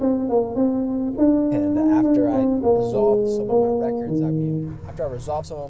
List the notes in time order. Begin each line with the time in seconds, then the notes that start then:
0.00 C4
0.29 A#3
0.55 C4
1.18 D4
1.75 D#4
2.03 D4
2.32 C4
2.63 A#3
2.92 G#3
3.48 A#3
4.06 D#3